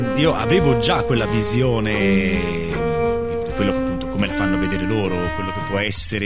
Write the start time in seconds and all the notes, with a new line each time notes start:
0.00 C4
0.39 A#3
1.15 G#3
1.98 G3
2.34 G#3
2.74 A#3
3.50 C4
4.27 D4
5.08 D#4